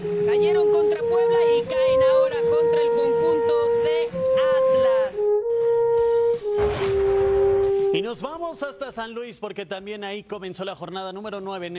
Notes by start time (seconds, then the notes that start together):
0.00 G#4
0.98 A#4
1.66 C5
2.30 A#4
4.12 C5
5.13 G#4
5.41 A#4
6.41 G#4
6.77 G4